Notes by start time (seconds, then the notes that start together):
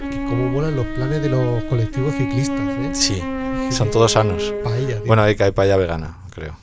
0.00 C#4
0.65 D#4
1.91 C#4
3.19 C4
3.81 G#3